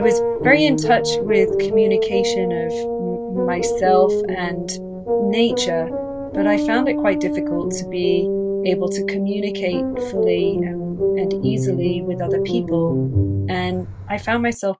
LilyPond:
\new Staff \with { instrumentName = "tuba" } { \time 4/4 \tempo 4 = 142 ais4 dis4 ais4 a8 g8 | a4 ais2. | b8 ais8 gis4 fis2 | ais4 b4 cis'4 d'4~ |
d'2 fis4 g4~ | g2. c'8 b8 | a8 g8 f4 g4 c4 | fis4 g8 f8 e8 c8 g,4 | }